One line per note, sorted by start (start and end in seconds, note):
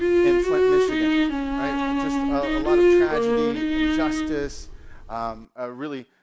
0.00 0.43 F4
0.43 0.88 F#4
0.88 1.29 D#4
1.29 2.40 C#4
2.42 2.65 D#4
2.65 3.09 F4
3.10 3.54 A#3
3.54 4.43 D#4